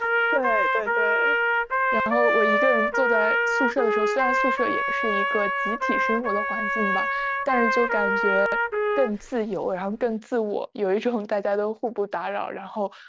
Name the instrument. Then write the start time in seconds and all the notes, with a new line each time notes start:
trumpet
0.00 A#4
0.43 C5
0.85 A#4
1.70 C5
2.10 D5
2.92 A#4
3.77 G#4
4.18 C5
4.56 C#5
5.80 C5
6.24 C#5
7.47 C5
7.89 A#4
8.72 G#4